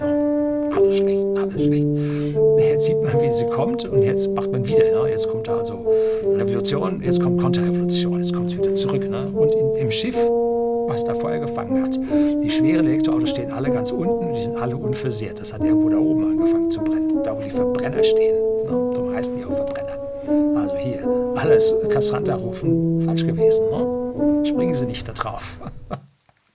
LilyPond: \new Staff \with { instrumentName = "tuba" } { \time 4/4 \tempo 4 = 77 d'4 g4 d4 a4 | ais4 g4 a4 ais8 a8 | g4 f2 g4 | a4 ais2 c'8 d'8 |
dis'4 cis'8 b8 ais4 gis4 | dis'4 e'8 dis'8 cis'8 b8 a4 | b4 cis'4 d'8 cis'8 b8 a8 | gis8 fis8 e4 a8 b8 d'8 b8 | }